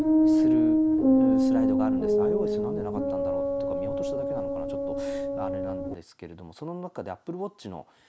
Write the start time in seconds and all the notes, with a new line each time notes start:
0.00 D#4
1.01 C4
1.99 G#3
2.96 C#4